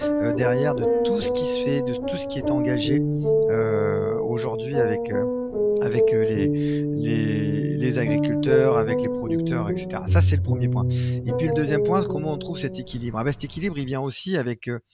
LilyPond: \new Staff \with { instrumentName = "tuba" } { \time 4/4 \tempo 4 = 149 d'4 b4 ais4 b4~ | b4 cis'4 d'4 d4 | a2.~ a8. ais16~ | ais8. b4 gis4 a4 d16~ |
d1 | d'4 a4 b4 e4 | fis4 fis,4 b,2 | b8 ais8 gis4 fis2 | }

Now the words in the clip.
derrière de tout ce mmh. qui se fait, de tout ce qui est engagé aujourd'hui avec avec les, les, les agriculteurs, avec les producteurs, etc. Ça, c'est le premier point. Et puis le deuxième point, comment on trouve cet équilibre? Ah ben, Cet équilibre, il vient aussi avec